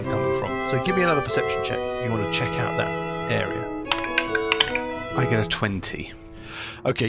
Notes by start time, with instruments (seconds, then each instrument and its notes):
0.00 tuba C3, saxophone E4, viola G4, violin C5
0.43 tuba C4, saxophone G4, viola C5, violin E5
0.84 tuba B3, viola D5, violin G5
1.27 tuba A3, saxophone F#4, viola C5, violin E5
1.67 tuba B3, viola B4, violin D#5
2.08 tuba E3, saxophone G#4, violin E5
3.45 tuba E4
3.62 tuba D#4
3.84 tuba C#4, saxophone E4, viola C#5, violin G#5
4.06 tuba B3
4.25 tuba A3, violin F#5
4.66 tuba B3, saxophone D#4, viola B4
4.89 violin E5
5.10 tuba E3, saxophone G#4